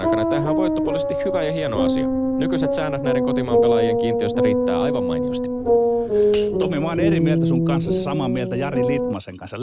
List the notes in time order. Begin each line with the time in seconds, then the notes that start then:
0.02 E4
0.44 D#4
0.86 C#4
1.75 C4
2.61 C#4
3.04 B3
3.50 A#3
4.34 B3
5.65 A#3
6.08 G#3
6.52 F#3
6.96 E3
7.87 F#3
8.73 B3